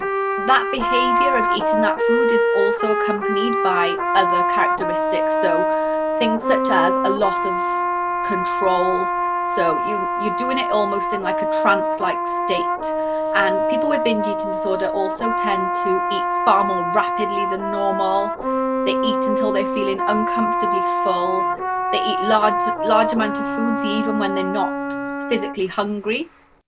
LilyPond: \new Staff \with { instrumentName = "trombone" } { \time 4/4 \tempo 4 = 75 g'4 f'4 dis'8 ais'4 gis'8 | g'4 f'4 dis'2 | c'4 f'2.~ | f'2 dis'4 f'4 |
dis'2. f'4~ | f'2 e'4 c'4~ | c'4 f'2 fis'4 | f'8 dis'8 cis'2. | }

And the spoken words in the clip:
that behavior of eating that food is also accompanied by other characteristics. So, things such as a loss of control. So, you you're doing it almost in like a trance-like state. And people with binge eating disorder also tend to eat far more rapidly than normal they eat until they're feeling uncomfortably full they eat large large amount of foods even when they're not physically hungry